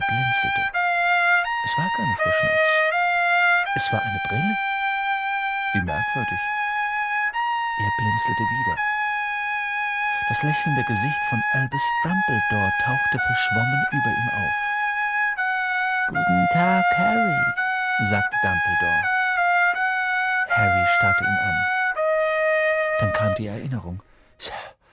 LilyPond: \new Staff \with { instrumentName = "trumpet" } { \time 4/4 \tempo 4 = 82 g''4 f''4 ais''4 dis''4 | f''4 g''2. | gis''2 ais''2 | gis''1 |
ais''8 gis''4. fis''4 gis''4~ | gis''4 fis''4 f''2 | fis''4 gis''4 fis''8 f''8 fis''4 | f''4 fis''4 dis''2 | }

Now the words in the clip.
blinzelte. Es war gar nicht der Schnatz. Es war eine Brille. Wie merkwürdig. Er blinzelte wieder. Das lächelnde Gesicht von Albus Dumbledore tauchte verschwommen über ihm auf. Guten Tag, Harry, sagte Dumbledore. Harry starrte ihn an. Dann kam die Erinnerung. Sir,